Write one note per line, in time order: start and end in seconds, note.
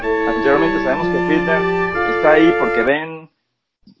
0.00 0.50 A3
0.00 0.97 E4
0.00 0.95 C#5
0.00 1.93 A5
0.52 0.97 G3
0.97 1.92 F3
0.97 1.46 F4
0.97 2.87 D5
1.46 1.92 G4
1.92 2.87 F4
1.92 2.87 A4
1.92 2.87 F5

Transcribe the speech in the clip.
anteriormente. Sabemos que Fitner está ahí porque Ben